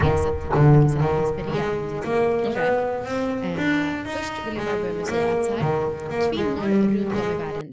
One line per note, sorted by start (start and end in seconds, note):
0.01 0.52 D#3
0.54 1.01 D3
1.01 1.51 D#3
1.53 2.03 G#3
2.04 2.54 A#3
2.54 3.04 B3
3.04 3.55 C4
3.57 4.05 D4
4.05 4.56 D#4
4.56 5.07 G#3
5.09 5.60 A#3
5.60 6.09 D#3
6.09 6.34 A#3
6.35 6.60 G#3
6.60 7.11 G3
7.13 7.61 G#3